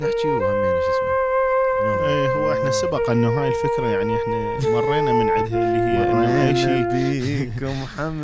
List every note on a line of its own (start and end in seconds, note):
0.00 0.39 A#4
0.39 2.93 C5
2.95 4.62 A#4
4.62 5.47 A4
5.50 7.19 F4